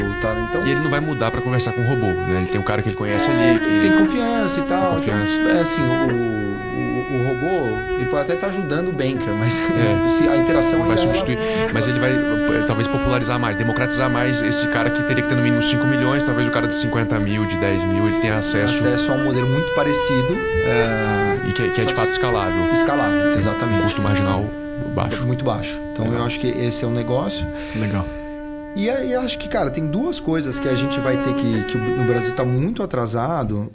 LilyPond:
\new Staff \with { instrumentName = "cello" } { \time 4/4 \tempo 4 = 59 f'4 fis'2 e'8 dis'8 | cis'4 dis'8 e'8 fis'2~ | fis'4 e'2 a8 d'8~ | d'8 cis'8 d'2.~ |
d'4 e'4 d'4 b'4 | a'8 g'8 fis'4 e'8 d'8 e'8 cis'8 | d'1~ | d'2 cis'4 fis'4 | }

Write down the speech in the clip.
Ou tá, então, Uhum. E ele não vai mudar para conversar com o robô, né? Ele tem um cara que ele conhece É, ali. que. Tem confiança e tal. confiança. Então, é assim, o, o, o robô, ele pode até estar ajudando o banker, mas É. se a interação vai ainda substituir. ela... Mas ele vai eh, talvez popularizar mais, democratizar mais esse cara que teria que ter no mínimo 5 milhões, talvez o cara de 50 mil, de 10 mil, ele tenha acesso, acesso a um modelo muito parecido. é, e que, é- que é de fato escalável. Escalável, exatamente. Custo marginal baixo. Muito baixo. Então eu acho que esse é um negócio. Legal. E aí acho que, cara, tem duas coisas que a gente vai ter que. que no Brasil está muito atrasado.